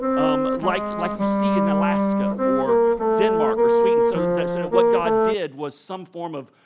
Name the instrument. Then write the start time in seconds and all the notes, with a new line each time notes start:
bassoon
0.00 C4
0.61 G#3
1.17 G3
2.37 C4
2.66 A#3
2.98 A3
3.55 A#3
4.13 F3
4.70 A#3
5.03 A3